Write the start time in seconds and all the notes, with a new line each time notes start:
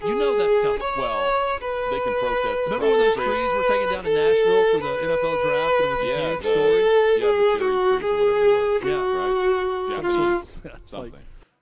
0.00 G#4
0.80 C#5
1.60 B4
2.80 A4
3.17 B4
4.04 A4
4.80 B4
6.43 A4
7.21 G#4
7.60 F#4
8.01 G#4
8.82 F#4
10.01 F4